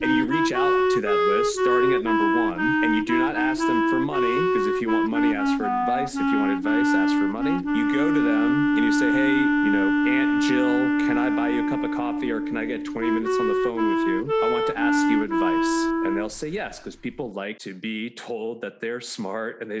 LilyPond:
\new Staff \with { instrumentName = "clarinet" } { \time 4/4 \tempo 4 = 118 dis'8 e'8 fis'4 gis'4 fis'4 | e'4 dis'4 e'8 dis'8 e'4 | fis'4. e'8 d'8 cis'8 b4 | cis'4 d'4. cis'8 d'4~ |
d'1~ | d'1~ | d'4. e'8 fis'4 e'4 | a'4 d'4 e'2 | }